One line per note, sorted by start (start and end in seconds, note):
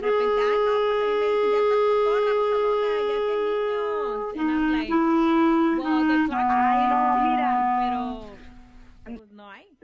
0.00 4.35 G#4
4.35 4.82 D#4
4.88 5.81 E4
5.81 6.28 D#4
6.29 8.18 B3